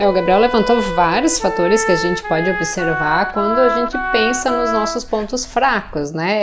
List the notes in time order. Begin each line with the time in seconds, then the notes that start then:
0.00 B4
1.39 A4
2.22 G#4
2.76 F#4
3.34 E4
3.92 F#4
4.45 E4